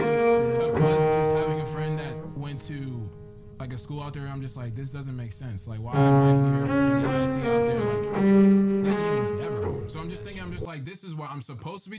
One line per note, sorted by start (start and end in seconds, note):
0.00 0.74 A#3
0.78 2.23 D#3
2.23 5.93 G#3
5.93 6.67 C#3
6.67 7.04 C#4
7.05 7.42 C4
7.42 7.78 A#3
7.78 8.15 G#3
8.16 8.90 G3
8.90 9.64 G#3